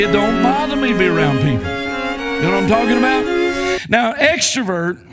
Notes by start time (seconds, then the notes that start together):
0.00 C#3 C#4 G#4 E5
0.28 F#3
0.52 G#3 C4 D#5
1.62 C#4 F5
1.90 C4
2.16 A#3 A#4 F#5
2.68 C4 D#4 G#4 G#5
3.21 C#4 F4 F5
3.52 F#4 C#5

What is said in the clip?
It don't bother me to be around people. You know what I'm talking about? Now, extrovert,